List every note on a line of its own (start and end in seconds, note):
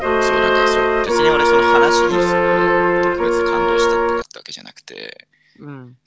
0.00 1.06 A3
0.00 1.06 F#4
0.00 1.06 C5
0.00 1.05 D#5
1.05 2.09 A#3
1.05 4.22 F4
1.05 2.10 A#4
1.05 2.11 C#5
2.09 3.14 F3
2.09 3.15 A4
2.09 3.17 C5
3.17 4.22 A#3
3.17 4.22 A#4
3.17 4.22 C#5